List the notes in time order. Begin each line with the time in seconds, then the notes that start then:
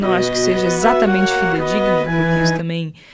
0.01 B2 F#4 B4 D#5
0.54 B3
0.80 E5
1.04 A#3 C#5 F#5
1.56 B3 B4 D#5
2.06 E3 E4 G#5
2.32 D#4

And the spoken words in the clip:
não acho que seja exatamente fidedigno, porque isso também,